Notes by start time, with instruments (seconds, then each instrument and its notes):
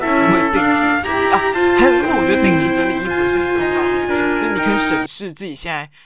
0.00 double bass C#4, viola E4, trumpet A4 E5
0.51 viola D4, double bass D4, trumpet F5
1.04 double bass E4, trumpet G4 A#5, viola G4
1.53 double bass F4, viola F4, trumpet C5 A5
2.02 double bass C4, viola E4, trumpet G5
3.04 viola F4, double bass F4, trumpet G#5
3.57 double bass D#4
4.07 double bass D4, trumpet A#4
4.56 viola D#4, double bass D#4, trumpet G5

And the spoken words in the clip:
因为会定期的整理啊。还有就是，我觉得定期整理衣服也是很重要的一个点，嗯、就是你可以审视自己现在